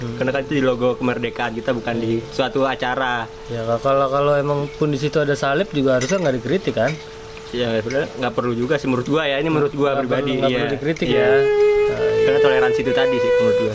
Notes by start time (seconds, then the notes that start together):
0.00 A4
11.09 G#4
11.97 A4
12.83 B4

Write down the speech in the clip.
karena kan itu di logo kemerdekaan kita bukan di suatu acara. ya kalau kalau emang pun di situ ada salib juga harusnya nggak dikritik kan Ya sebenarnya nggak perlu juga sih menurut gua ya ini menurut gua Nggak pribadi. perlu, nggak iya. perlu dikritik Iya. ya Oh, iya. Karena toleransi itu tadi sih menurut gua.